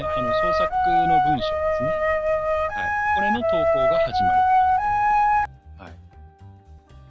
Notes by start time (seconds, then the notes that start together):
0.00 D#5
0.69 F#5
1.38 D#5
2.69 G#5
3.40 E5
4.10 F#5
4.77 G#5